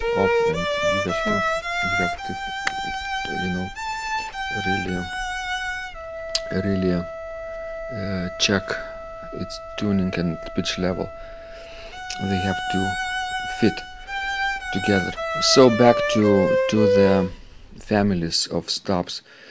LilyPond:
\new Staff \with { instrumentName = "violin" } { \time 4/4 \tempo 4 = 111 ais'4 d''4 e''4 f''4 | g''2. a''4 | g''4 fis''2 e''4~ | e''1~ |
e''1~ | e''2 fis''2~ | fis''2 g''4 fis''4 | e''4 d''4 c''4 b'4 | }